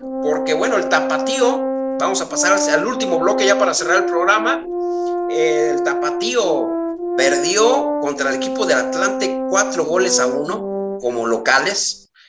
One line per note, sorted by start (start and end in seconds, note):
0.00 2.30 C4
2.30 2.86 D4
2.86 3.74 C4
3.78 4.32 F4
4.32 4.61 E4
4.63 6.37 F4
6.39 6.97 E4
6.97 7.55 F4
7.55 8.12 D4
8.12 9.87 C4
9.87 10.45 B3
10.45 11.04 G3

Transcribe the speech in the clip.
porque bueno, el tapatío vamos a pasar al último bloque ya para cerrar el programa. El Tapatío perdió contra el equipo del Atlante cuatro goles a uno como locales